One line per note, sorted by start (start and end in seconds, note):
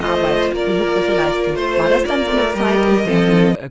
0.00 0.51 A3
0.00 2.55 F4
0.00 0.53 C5
0.00 0.51 D#5
0.52 1.54 A#3
0.52 1.55 A#4
0.52 1.55 D5
1.54 2.05 A3
1.54 2.04 C5
1.54 2.05 C5
2.04 2.30 A#3
2.04 3.06 A#4
2.04 2.55 D5
2.30 2.54 A3
2.54 3.04 G3
2.54 3.06 G4
2.54 3.55 D#5
3.04 3.55 F3
3.04 3.55 C4
3.04 3.55 A4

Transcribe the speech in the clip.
Arbeit und eine große Leistung. War das dann so eine Zeit, in der du äh,